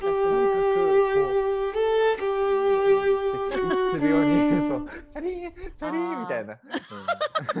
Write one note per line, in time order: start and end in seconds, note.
0.00 1.74 G4
1.74 2.18 A4
2.19 3.52 G4
3.54 3.98 F#4
3.98 4.87 D4